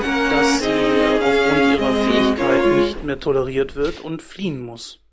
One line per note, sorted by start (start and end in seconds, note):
0.00 0.59 A#3
0.00 0.61 C#4
0.00 0.60 A#4
0.00 0.58 F#5
0.59 1.17 C4
0.59 1.19 D#4
0.59 2.06 G#4
0.59 1.20 D#5
1.17 1.75 C#4
1.17 1.77 C#4
1.17 1.78 F5
1.77 2.36 G#3
1.77 2.35 C4
1.77 2.36 D#5
2.07 2.36 F#4
2.36 2.63 A#3
2.36 2.63 C#4
2.36 2.95 F4
2.36 2.94 C#5
2.63 2.92 G#3
2.63 2.92 F4